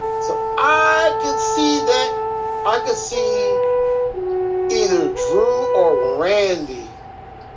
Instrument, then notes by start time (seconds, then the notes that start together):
horn
0.00 A4
3.11 B4
4.14 F#4
5.14 B4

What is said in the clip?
So I can see that. I can see either Drew or Randy